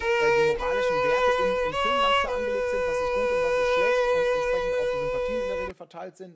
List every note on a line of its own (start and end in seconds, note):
0.00 0.56 A#4
0.58 1.72 B4
1.72 2.27 C#5
2.27 5.70 B4